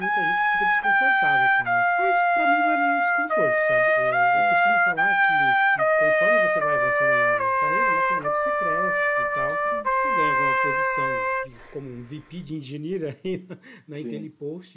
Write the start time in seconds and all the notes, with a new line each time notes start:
0.00 G#5
0.83 G5
1.65 F5
3.30 D#5
4.12 F5
4.96 G5
5.78 D#5
6.60 D5
7.38 C5
8.23 D5
9.84 C5